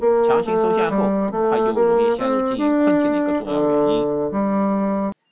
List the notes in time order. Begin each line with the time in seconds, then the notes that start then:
0.00 A#3
0.44 A3
0.89 G3
1.31 A3
1.74 A#3
2.17 C4
2.57 D4
3.45 D3
4.31 G3